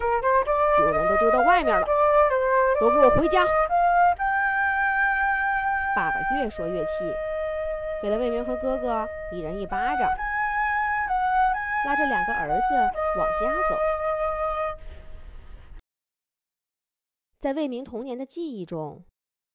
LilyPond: \new Staff \with { instrumentName = "flute" } { \time 4/4 \tempo 4 = 130 ais'8 c''8 d''4 dis''4 f''8 dis''8 | d''4 c''4 d''4 dis''4 | f''4 g''2.~ | g''2 dis''2~ |
dis''1~ | dis''4 fis''4 gis''2 | fis''4 gis''2 fis''4 | dis''1 | }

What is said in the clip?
丢人都丢到外面了，都给我回家！”爸爸越说越气。给了魏明和哥哥一人一巴掌，拉着两个儿子往家走。在魏明童年的记忆中，